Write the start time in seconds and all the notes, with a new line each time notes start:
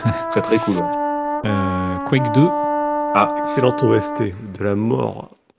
0.00 E4
0.72 D4
1.45 C#4
2.15 D4